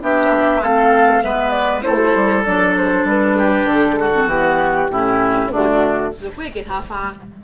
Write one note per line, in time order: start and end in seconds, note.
0.00 0.62 B3
0.00 0.61 D4
0.00 0.62 G4
0.00 0.62 E5
0.62 1.23 A3
0.62 1.21 C4
0.62 1.23 A4
0.62 1.22 F5
1.21 1.84 G#3
1.21 1.82 B3
1.21 1.84 B4
1.21 1.50 E5
1.50 1.80 D5
1.82 2.15 A3
1.82 2.43 E4
1.82 3.37 A4
1.82 2.43 C5
2.15 2.45 G3
2.44 3.04 F#3
2.44 4.13 D4
2.44 2.74 D5
2.77 3.07 C5
3.04 3.63 G3
3.04 3.68 B4
3.37 3.98 G4
3.63 4.24 D3
3.63 4.29 A4
3.99 4.91 F#4
4.13 4.27 C4
4.26 4.87 E3
4.26 4.88 B3
4.26 5.51 G4
4.90 5.51 A2
4.90 5.52 C#4
4.90 5.51 E4
5.51 6.13 D3
5.51 6.13 A3
5.51 6.13 D4
5.51 6.14 F#4